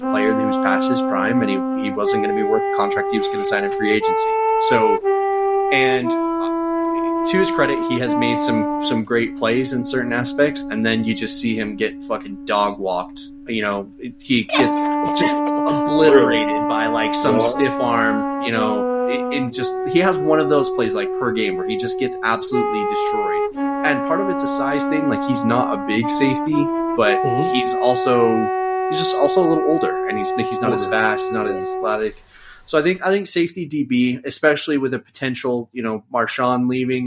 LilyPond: \new Staff \with { instrumentName = "saxophone" } { \time 4/4 \tempo 4 = 60 c'2 g'2 | a'4 g'4 e'2 | d'4 cis'2.~ | cis'2~ cis'8 d'4.~ |
d'4. cis'4 b4 fis'8~ | fis'2~ fis'8 gis'4 cis'8~ | cis'2 d'8 e'8 fis'4~ | fis'1 | }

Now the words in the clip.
a player who was past his prime and he he wasn't going to be worth the contract he was going to sign in free agency. So, and uh, to his credit, he has made some some great plays in certain aspects, and then you just see him get fucking dog walked. You know, he gets just obliterated by like some stiff arm. You know, in just he has one of those plays like per game where he just gets absolutely destroyed. And part of it's a size thing. Like he's not a big safety, but mm-hmm. he's also he's just also a little older, and he's he's not older. as fast, he's not yeah. as athletic. So I think I think safety DB, especially with a potential, you know, Marshawn leaving,